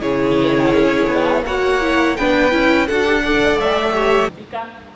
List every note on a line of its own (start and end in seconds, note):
0.00 0.72 C#3
0.00 1.43 E4
0.00 1.43 G#4
0.00 1.44 C#5
0.73 1.07 C#4
1.07 1.42 B3
1.45 2.17 A#3
1.45 1.81 F#4
1.45 2.17 C#5
1.45 2.16 F#5
1.81 2.17 E4
2.16 2.52 B3
2.16 2.51 D4
2.16 2.86 B4
2.16 2.87 G5
2.51 2.88 C#4
2.51 2.87 E4
2.86 3.59 D4
2.86 3.04 F#4
2.86 3.22 A4
2.86 3.58 F#5
3.04 3.22 G4
3.24 3.93 A4
3.24 3.93 D5
3.59 4.29 A3
3.59 4.29 E5
3.93 4.29 G4
3.93 4.29 C#5